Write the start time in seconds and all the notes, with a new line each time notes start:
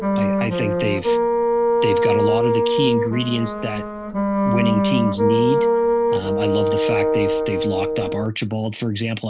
0.00 G3
0.49 F3
1.03 A#3
3.09 G#3
4.13 G3
5.16 A#3
6.21 D#3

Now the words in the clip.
I, I think they've they've got a lot of the key ingredients that winning teams need um, I love the fact they've they've locked up Archibald, for example.